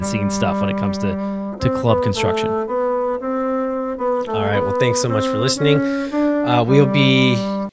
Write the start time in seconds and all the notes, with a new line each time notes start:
0.00 G3
1.58 C4
1.85 B3
2.14 A3
2.66 B3
3.20 C4
3.97 B3
4.26 A3
4.51 B3
5.08 C4
5.55 C#4
6.10 D4
6.67 G3